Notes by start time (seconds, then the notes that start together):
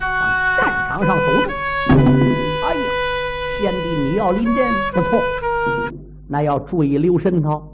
0.00 F#4
1.00 B4
1.48 C#5
1.96 B4
4.44 C#5
4.92 B4
5.41 A#4